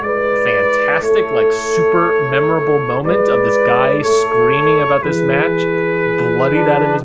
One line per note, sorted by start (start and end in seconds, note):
0.00 1.00 G#3
0.00 6.51 E4
0.00 1.05 B4
0.00 1.02 D5
1.00 3.00 A3
1.00 3.03 A4
1.00 3.02 C#5
3.03 4.04 G#3
3.03 4.00 B4
3.03 4.03 D5
4.00 5.03 A3
4.00 5.00 A4
4.00 5.02 C#5
5.00 7.03 E3
5.00 7.00 G#4
5.00 7.02 B4
6.51 7.01 D4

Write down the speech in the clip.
A fantastic, like super memorable moment of this guy screaming about this match, bloodied out of his